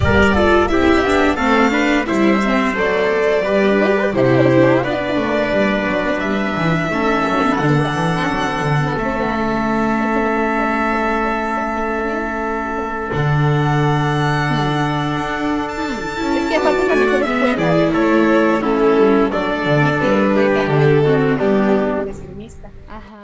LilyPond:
<<
  \new Staff \with { instrumentName = "violin" } { \time 4/4 \tempo 4 = 87 d''4 e''4 f''4 e''4 | d''2 c''4 d''4~ | d''4 e''2 fis''4~ | fis''4 e''2.~ |
e''2. fis''4~ | fis''2~ fis''8. a''4~ a''16~ | a''8 gis''16 fis''16 e''8 d''8 cis''4 a'4 | d''4 b'4 a'4 g'4 | }
  \new Staff \with { instrumentName = "trumpet" } { \time 4/4 ais'8 a'8 g'4 a'8 b'8 c''4~ | c''4 b'4 g'4 b'4~ | b'2 a'2~ | a'1~ |
a'1~ | a'1 | d''4 e''8 gis'8 a'4 e'4 | a'4. g'4 fis'8 d'4 | }
  \new Staff \with { instrumentName = "viola" } { \time 4/4 g'8 f'8 e'8 d'8 c'8 d'8 e'8 c'8 | a'4 g'4 e'4 d'4~ | d'2 cis'4 d'4~ | d'4 cis'2.~ |
cis'2. d'4~ | d'2.~ d'8 e'8 | fis'4 b8 e'4. cis'4 | d'2~ d'8 c'8 b4 | }
  \new Staff \with { instrumentName = "double bass" } { \time 4/4 g4 c'8 b8 a4 g4 | fis4 g4 c4 b8 a8 | g8 fis8 g8 e8 a8 fis8 d8 e8 | fis8 d8 a2.~ |
a2. d4~ | d2 d'4. cis'8 | b8 a8 gis8 e8 a4. g8 | fis8 d8 g4 d4 g4 | }
>>